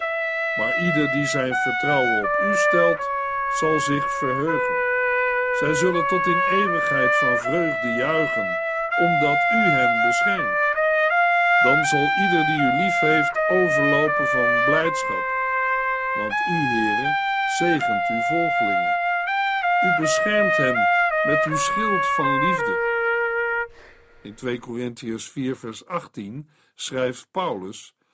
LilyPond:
\new Staff \with { instrumentName = "trumpet" } { \time 4/4 \tempo 4 = 81 e''2 fis''4 d''4 | cis''2 b'2 | cis''4 d''4 e''2 | f''2 d''8 dis''8 f''4 |
g''4 f''4 dis''4 d''4 | c''2 gis''4 g''4 | f''2 g''8 f''8 dis''4 | f''8 dis''8 cis''4 c''8 ais'4. | }